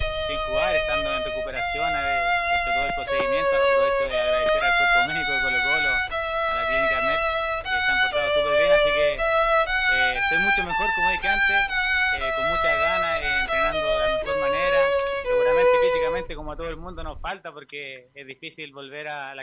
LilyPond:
\new Staff \with { instrumentName = "violin" } { \time 4/4 \tempo 4 = 118 dis''2. f''4~ | f''2 cis''2 | dis''4 f''4 fis''2 | e''2. fis''4 |
d''2 e''4 fis''4 | g''4 a''4 g''4 fis''4 | e''2 fis''8 e''8 dis''4 | cis''2 b'2 | }